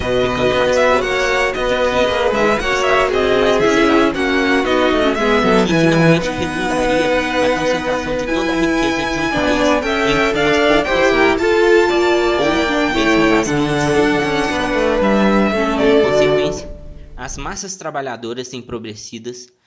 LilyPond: <<
  \new Staff \with { instrumentName = "violin" } { \time 4/4 \tempo 4 = 116 dis''4. e''8 fis''4 dis''4~ | dis''8 e''8 fis''8 e''8 dis''4 e''4 | fis''4 dis''4 e''4 gis''4 | fis''1 |
gis''2. g''4 | f''4 g''4 a''2 | g''2 fis''2~ | fis''4 e''4. d''4. | }
  \new Staff \with { instrumentName = "violin" } { \time 4/4 b'2 cis''4 b'4~ | b'4 cis''4 gis'2 | fis'2 gis'8 a'8 b'4~ | b'1~ |
b'2 d''4 e''4 | d''4 c''8 ais'8 a'4 d''4~ | d''4 cis''4 a'2 | b'2 a'2 | }
  \new Staff \with { instrumentName = "viola" } { \time 4/4 fis'1 | gis'4 fis'2 e'4 | cis'4 dis'8. cis'16 b4 e'4 | dis'1 |
e'2 d'4 a'4~ | a'4 g'4 f'2 | e'8 d'8 e'4 d'2~ | d'2 cis'4 fis'4 | }
  \new Staff \with { instrumentName = "cello" } { \time 4/4 b,4 b4 ais4 b4 | ais8 gis8 ais4 c'4 cis'4 | ais4 b8 a8 gis8 fis8 e4 | b1 |
e'2 b4 cis'4 | d'4 e'4 f'4 ais4~ | ais4 a4 d4 d'8 cis'8 | b8 a8 g4 a4 d4 | }
>>